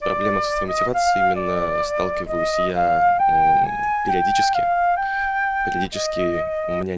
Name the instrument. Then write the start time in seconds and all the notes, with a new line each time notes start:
flute
0.00 D5
0.66 D#5
0.93 F5
1.34 D5
2.26 D#5
2.74 F5
3.18 G5
3.64 G#5
4.08 G5
4.53 F5
4.96 G5
5.92 D#5